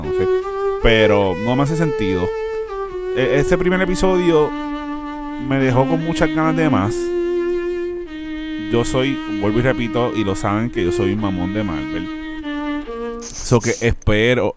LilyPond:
\new Staff \with { instrumentName = "viola" } { \time 4/4 \tempo 4 = 145 fis'4 g'4 a'4 b'4 | a'2~ a'8 g'8 fis'4~ | fis'4 d'2.~ | d'4. c'4 dis'4 c'8~ |
c'8 f'2. dis'8~ | dis'1~ | dis'2 f'4 dis'4~ | dis'2 d'4 ais4 | }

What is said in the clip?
no sé. Pero no me hace sentido. E- ese primer episodio me dejó con muchas ganas de más. Yo soy, vuelvo y repito, y lo saben que yo soy un mamón de Marvel. So que espero,